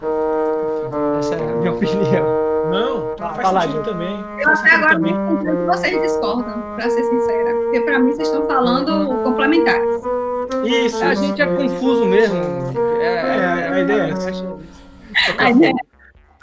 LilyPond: \new Staff \with { instrumentName = "bassoon" } { \time 4/4 \tempo 4 = 132 dis2 d4 ais,4 | dis2. gis4~ | gis2. g4 | f4 dis4 gis4 ais4~ |
ais2 dis4 f8 g8 | a4 ais4 b4 c'8 ais8 | a8 g8 f4 ais4 f4 | ais4 c'4 cis'4 fis4 | }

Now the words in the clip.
Essa é a minha opinião. Não, Tá, faz fala, também. Eu Faz até agora não também. entendi o que vocês discordam, pra ser sincera. Porque pra mim vocês estão falando complementares. Isso, A isso, gente é isso. confuso mesmo, Monique. É, a ideia é essa. A ideia